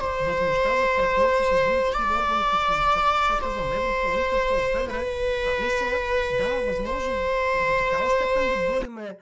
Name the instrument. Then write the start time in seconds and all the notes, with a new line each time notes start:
viola
0.00 C5
1.92 D5
3.40 C5
4.88 B4
6.85 C5